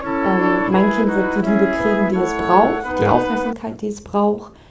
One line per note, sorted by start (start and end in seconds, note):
0.00 0.36 C#4
0.00 2.83 E4
0.00 0.71 A4
0.00 0.71 C#5
0.36 0.72 D4
0.71 1.05 E4
0.71 1.06 G#4
0.71 1.42 B4
1.05 1.41 D#4
1.05 1.42 F#4
1.42 1.76 C#4
1.42 2.12 G#4
1.42 2.12 E5
1.76 2.11 B3
2.12 2.82 A3
2.12 2.82 C#5
2.12 3.53 F#5
2.82 3.53 B3
2.82 3.53 D#4
2.82 3.53 B4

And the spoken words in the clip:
Ähm, mein Kind wird die Liebe kriegen, die es braucht, die ja. Aufmerksamkeit, die es braucht.